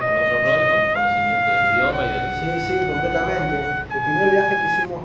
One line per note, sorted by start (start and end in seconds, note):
0.00 0.95 D#5
0.95 1.92 F5
1.92 3.86 F#5
3.89 4.85 G#5